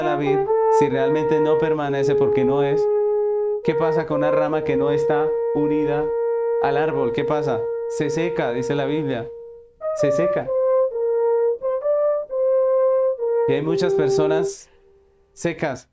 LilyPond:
\new Staff \with { instrumentName = "horn" } { \time 4/4 \tempo 4 = 132 f'8 g'8 a'4 ais'2 | gis'1 | ais'4 c''4 ais'2~ | ais'1~ |
ais'1~ | ais'4. dis''8 d''4 c''4 | ais'4. c''8 d''4 c''4~ | c''4 ais'4 g'2 | }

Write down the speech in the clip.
a la vid, si realmente no permanece porque no es, ¿qué pasa con una rama que no está unida al árbol? ¿Qué pasa? Se seca, dice la Biblia. Se seca. Y hay muchas personas secas,